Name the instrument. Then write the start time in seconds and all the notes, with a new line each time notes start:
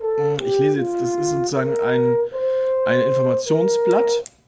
horn
0.00 A4
0.38 G4
0.75 F4
1.53 A#4
2.31 C5
3.46 A#4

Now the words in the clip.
Ich lese jetzt, das ist sozusagen ein, ein Informationsblatt